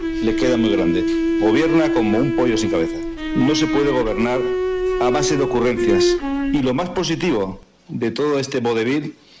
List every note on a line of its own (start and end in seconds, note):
0.00 3.17 E4
3.17 4.02 D#4
4.08 5.75 F#4
5.75 6.18 F4
6.19 6.62 C#4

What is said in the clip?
le queda muy grande. Gobierna como un pollo sin cabeza. No se puede gobernar a base de ocurrencias. Y lo más positivo de todo este vodevil